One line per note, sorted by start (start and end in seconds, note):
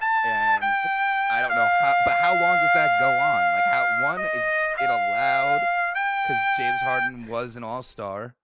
0.00 0.59 A5
0.60 1.49 G5
1.49 4.16 F5
4.16 4.75 D#5
4.77 5.94 F5
5.94 7.13 G5